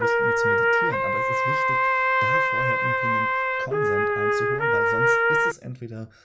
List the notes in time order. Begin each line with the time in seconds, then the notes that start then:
0.00 A#4
0.92 C5
3.70 G#4
4.59 A#4